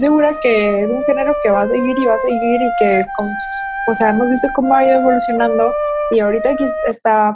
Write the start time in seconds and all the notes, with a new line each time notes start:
0.00 D#5
0.78 D5
1.53 C5
2.28 F5
3.06 G5
4.61 F5
5.38 D5
6.16 D#5